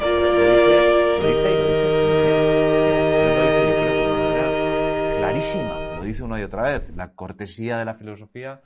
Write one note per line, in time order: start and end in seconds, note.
0.00 1.21 A#3
0.00 1.19 F4
0.00 6.00 A#4
0.00 1.20 D5
1.19 6.01 D#3
1.19 5.99 G4
1.19 6.00 D#5